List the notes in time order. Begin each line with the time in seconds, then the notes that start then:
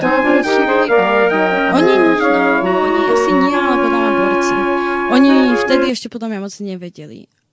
0.00 C4 D#4 C5 G#5
0.22 D4 F4
0.43 D#4 G4 A#4 G5
0.66 G#4 C5
0.87 A#3 A#4 D5 F5
1.29 D#4 D#5 G5
1.51 C#4
1.73 C4 G#4 G#5
2.19 C#4 C#5 F5
2.61 F#3 F#4 A#5
2.81 G#3
3.06 A#3
3.29 F#3
3.50 C#4 F4 G#5
5.25 D#4 F#4
5.46 F4 G#4
5.66 C#4 F4 C5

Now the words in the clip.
to rozšírili, alebo on Oni, to no, oni asi nie, ale podľa mňa borci. Oni vtedy ešte podľa mňa moc nevedeli,